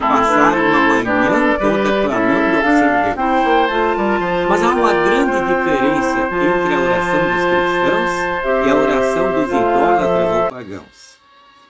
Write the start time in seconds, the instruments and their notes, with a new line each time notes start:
0.00 bassoon A3, clarinet C4, oboe E4, flute A4
0.27 clarinet D4, flute B4
0.49 clarinet E4, oboe A4, flute C5
1.04 bassoon B3, clarinet D4, oboe G4, flute D5
1.32 oboe A4
1.59 bassoon G3, clarinet G4, oboe B4
2.09 bassoon C#4, clarinet E4, oboe A4, flute E5
2.61 clarinet D4, bassoon D4, flute F5
3.16 bassoon C4, clarinet E4, oboe C5, flute G5
3.44 bassoon A#3
3.67 bassoon A3, clarinet F4, flute A5
3.96 bassoon G3, oboe A#4
4.19 bassoon F3, oboe C5
4.49 oboe A4
4.73 bassoon A#3, oboe D5, flute G5
5.26 bassoon C4, oboe C5
5.79 clarinet E4
6.29 bassoon F3, clarinet F4, flute A5
8.41 bassoon C4, clarinet G4, flute E5
9.45 bassoon A3, clarinet F4, flute F5
9.98 bassoon F3, clarinet A4, flute E5